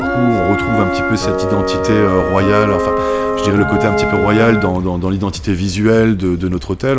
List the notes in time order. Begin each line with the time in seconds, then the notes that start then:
0.00 C#4 F4 F5
1.20 F#3 A#4 D#5
2.38 G#3 C4 G#4
3.55 C#3 G#3 F5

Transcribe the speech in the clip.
on retrouve un petit peu cette identité euh, royale, enfin, je dirais le côté un petit peu royal dans, l'identité visuelle de, notre hôtel.